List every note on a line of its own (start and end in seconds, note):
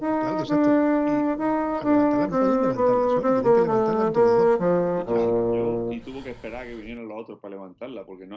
0.00 0.46 D#4
0.47 1.38 D4
1.38 1.83 D#4
1.83 2.29 D4
2.31 2.75 C4
2.75 3.21 B3
3.22 3.43 C4
3.43 3.66 A#3
3.66 4.11 A3
4.13 4.58 A#3
4.58 5.04 F3
5.05 5.97 A#2